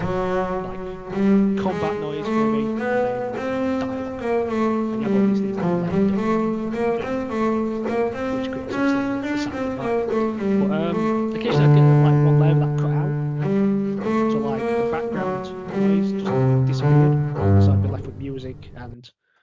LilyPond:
\new Staff \with { instrumentName = "double bass" } { \time 4/4 \tempo 4 = 107 fis2 g4 gis4 | a4 b4 c'4. ais8 | a4 g4 f8 g8 a4 | ais8 c'8 a4 ais8 c'4 cis'8~ |
cis'8 d'8 c'8 ais8 a8 g4 a8~ | a8 d2.~ d8 | g4 a4 ais4 fis4 | g4 c4 d4 g,4 | }